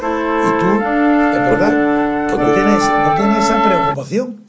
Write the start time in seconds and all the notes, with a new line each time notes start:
0.00 A3 E4 A4 C5
0.78 D4 F5
1.59 D3 F#5
2.34 D4 A4 D5
2.79 G5
3.15 C#4 E5 A5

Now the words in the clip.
Y tú, es verdad, que no tienes, no tienes esa preocupación.